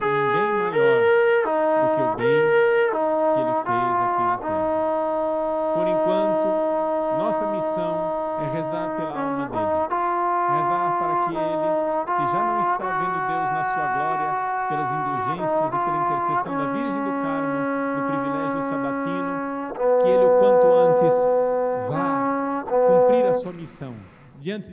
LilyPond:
\new Staff \with { instrumentName = "trombone" } { \time 4/4 \tempo 4 = 82 gis'4 ais'4 dis'4 ais'4 | dis'4 f'4 dis'2~ | dis'1~ | dis'8 cis'8 dis'8 f'2 dis'8~ |
dis'8 f'4 fis'2~ fis'8~ | fis'4 dis'8 f'4 cis'4.~ | cis'2. b4~ | b2 cis'4 b4 | }